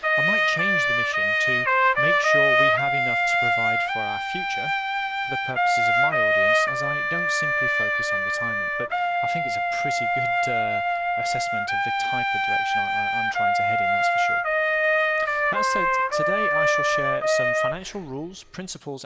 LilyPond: \new Staff \with { instrumentName = "trumpet" } { \time 4/4 \tempo 4 = 108 dis''4 d''4 dis''4 c''8 d''8 | dis''4 f''2 g''4~ | g''2 f''4 dis''4 | d''1 |
f''1~ | f''4 g''2. | f''2 dis''4. d''8 | c''4 d''2 dis''4 | }